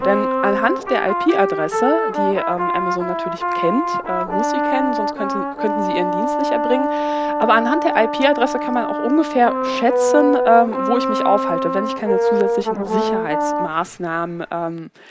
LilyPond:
\new Staff \with { instrumentName = "trombone" } { \time 4/4 \tempo 4 = 140 c'2 g'8 f'8 g'4 | a'4 d'8 e'8 f'4 e'4 | f'4. e'8 d'2 | cis'4 d'2.~ |
d'1~ | d'2 c'4 b4~ | b4 c'2. | ais4. a16 g16 a4 d'4 | }